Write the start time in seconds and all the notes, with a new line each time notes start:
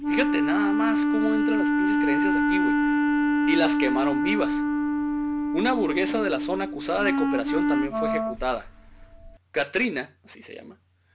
0.00 D4
6.97 C#4
7.43 D4
7.88 A3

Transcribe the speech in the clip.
Fíjate nada más cómo entran las pinches creencias aquí, güey. Y las quemaron vivas. Una burguesa de la zona acusada de cooperación también fue ejecutada. Katrina, así se llama,